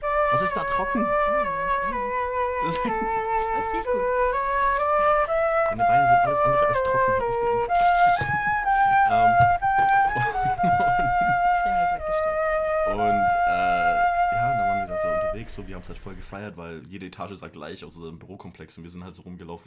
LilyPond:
\new Staff \with { instrumentName = "flute" } { \time 4/4 \tempo 4 = 125 d''4 cis''4 d''4 cis''4 | b'2 a'2 | b'4 cis''4 d''4 e''4 | f''4 d''4 c''4 ais'4 |
f''4 gis''4 g''4 f''4 | g''4 gis''8 fis''8 f''2~ | f''4 dis''2 f''4~ | f''2. dis''4 | }